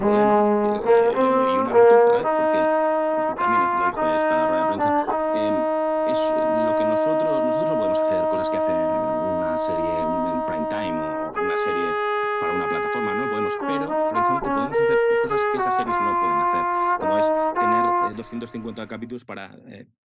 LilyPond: \new Staff \with { instrumentName = "trombone" } { \time 4/4 \tempo 4 = 106 gis4. ais8 c'4 ais4 | dis'2 f'4 dis'4~ | dis'8 d'8 dis'2.~ | dis'1~ |
dis'1 | gis'1 | cis'8 dis'8 f'8 cis'8 ais'4 gis'8 fis'8 | f'2 dis'4 f'4 | }